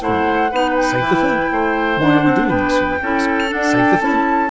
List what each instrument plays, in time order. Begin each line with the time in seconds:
0.00 bassoon A3, clarinet E4, oboe C5, flute F#5
0.51 bassoon B3, clarinet D#4, oboe B4
0.76 flute G5
0.99 bassoon E3, clarinet E4
1.51 bassoon A3, oboe C5
1.99 clarinet D4, bassoon D4, flute F#5
2.24 bassoon C4
2.48 bassoon B3, oboe B4, flute G5
3.01 bassoon C#4, clarinet E4, oboe A4
3.48 clarinet D4, flute F#5
3.54 bassoon D4
3.77 flute G5
4.00 bassoon C#4, clarinet E4, flute A5